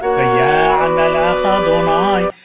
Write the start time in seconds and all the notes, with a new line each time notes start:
0.00 A#3 F#4 C#5 F#5
0.77 B3 B4 D5
1.56 G4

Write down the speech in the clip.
ויעל מלאך אדוני